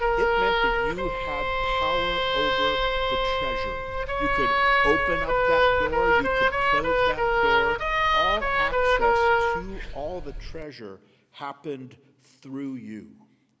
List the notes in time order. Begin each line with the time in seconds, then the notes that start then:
0.00 A#4
0.97 C5
4.07 C#5
5.27 B4
5.91 A#4
6.23 C5
6.51 C#5
6.83 B4
7.17 A#4
7.79 D#5
8.40 C#5
8.71 B4
8.99 A#4